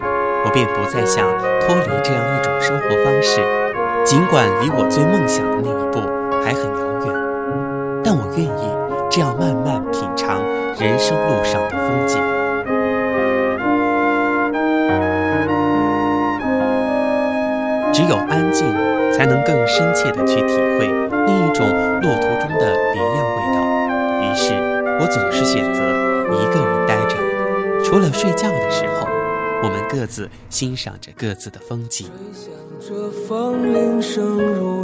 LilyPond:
<<
  \new Staff \with { instrumentName = "trumpet" } { \time 4/4 \tempo 4 = 64 cis''4. dis''8 f''4 dis''4 | cis''4 dis''4 f''2~ | f''2. fis''8 gis''8~ | gis''8 f''4 dis''4 f''4 g''8 |
gis''8 ais''4 gis''2 g''8~ | g''8 f''4 dis''4 f''4 g''8 | a''8 ais''4 g''4 f''8 e''4 | d''2 e''4 c''4 | }
  \new Staff \with { instrumentName = "horn" } { \time 4/4 gis'4 ais'8 c''8 cis''4 c''4 | ais'4 gis'2.~ | gis'2~ gis'8 ais'4 c''8~ | c''8 gis'4 c''4 ais'4.~ |
ais'4. c''8 d''8 dis''4 ais'8 | c''8 d''4 c''8. ais'16 a'4 ais'8 | c''8 d''8 dis''8 d''2 c''8~ | c''4 b'8 a'8 b'4 a'4 | }
  \new Staff \with { instrumentName = "trombone" } { \time 4/4 f'4 fis'4 gis'4. fis'8 | f'4 dis'4 cis'2~ | cis'4 dis'8 f'8 dis'8 cis'4 dis'8~ | dis'8 cis'4 gis'8 g'8 f'4 dis'8~ |
dis'8 f'4 dis'4. f'8 g'8 | a'16 ais'8. gis'8 g'4 f'8 dis'8 d'8 | dis'8 f'4. g'2 | a'4 g'4 e'2 | }
  \new Staff \with { instrumentName = "tuba" } { \time 4/4 cis'4 fis4 cis4 gis4 | ais4 c'4 cis'2 | cis4. cis'8 c'8 ais4 gis8~ | gis8 cis'4 c'4 d'4 dis'8~ |
dis'8 d'4 c'4. d'8 dis'8~ | dis'8 ais4 c'4 d'8 c'8 ais8 | a8 ais8 c'4 b4 c'4 | f4 g4 gis4 a4 | }
>>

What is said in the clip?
我便不再想脱离这样一种生活方式，尽管离我最梦想的那一步还很遥远，但我愿意这样慢慢品尝人生路上的风景。只有安静，才能更深切的去体会另一种路途中的别样味道。于是我总是选择一个人待着，除了睡觉的时候。我们各自欣赏着各自的风景。